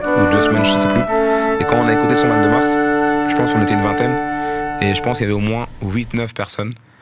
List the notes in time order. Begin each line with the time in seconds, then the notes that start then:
0.00 B3 D4 F#4 D5
0.29 A3
0.53 G3 B4 E5
1.05 A3 C#4 A4
1.57 D3 D4 F#5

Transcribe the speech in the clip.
ou deux semaines, je ne sais plus. Et quand on a écouté le son 22 mars, je pense qu'on était une vingtaine, et je pense qu'il y avait au moins 8-9 personnes